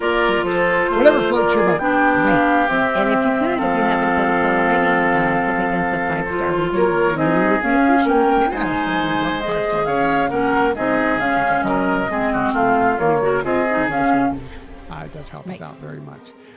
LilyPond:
<<
  \new Staff \with { instrumentName = "flute" } { \time 4/4 \tempo 4 = 134 d''4 c''2 d''4 | g''4 f''4 e''2 | f''1~ | f''2 c''4 cis''4 |
dis''4 f''4 g''4 gis''4~ | gis''4 dis''4 f''4 fis''4 | dis''4 f''4 dis''2 | f''4 cis''4 dis''4 f''4 | }
  \new Staff \with { instrumentName = "oboe" } { \time 4/4 ais'4 a'4 c''4 ais'8 gis'8 | g'1 | a'1~ | a'2. ais'4 |
gis'2 ais'4 c''4~ | c''2 cis''4 ais'4 | gis'2 ais'4 gis'8 fis'8 | f'4. ais'8 gis'2 | }
  \new Staff \with { instrumentName = "clarinet" } { \time 4/4 f'1 | d'2 c'2~ | c'1~ | c'2 f'2 |
dis'4 cis'2 dis'4~ | dis'4 gis'2 cis'4 | dis'4 cis'2 c'4~ | c'4 ais8 fis'8 f'8 dis'8 cis'4 | }
  \new Staff \with { instrumentName = "bassoon" } { \time 4/4 ais4 f4 a4 ais4 | b2 c'2 | f1~ | f2. ais4 |
c'4 cis'4 ais4 gis4~ | gis2 cis'4 ais4 | c'4 cis'4 fis4 gis4 | a4 ais4 c'4 cis'4 | }
>>